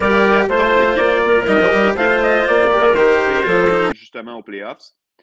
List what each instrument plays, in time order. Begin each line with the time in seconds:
0.00 bassoon G3, cello G4, clarinet A#4, trumpet D5
0.48 bassoon A3, cello F4, clarinet C5, trumpet C5
0.96 bassoon A#3, trumpet D5
1.25 clarinet A#4
1.46 bassoon G3, cello D#4, trumpet D#5
1.60 bassoon F3, cello G4
1.72 bassoon G3
1.95 bassoon A3, cello F4, clarinet C5, trumpet F5
2.22 trumpet D#5
2.47 bassoon A#3, trumpet D5
2.71 cello G4, clarinet A#4
2.81 cello G#4
2.94 bassoon D#3, cello G4, trumpet C5
3.43 bassoon F3, cello F4, clarinet A4
3.69 cello D#4